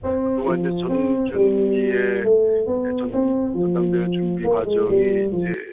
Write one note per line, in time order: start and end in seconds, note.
0.03 0.46 C4
0.46 0.88 F3
0.88 1.33 C4
1.34 2.23 G3
2.23 2.66 A3
2.66 3.11 B3
3.12 3.54 C4
3.54 4.43 F3
4.44 4.64 A#3
4.64 4.87 G#3
4.89 5.32 G3
5.32 5.54 F3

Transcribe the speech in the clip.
그동안 이제 전준희의 전 전당대회 준비 과정이 이제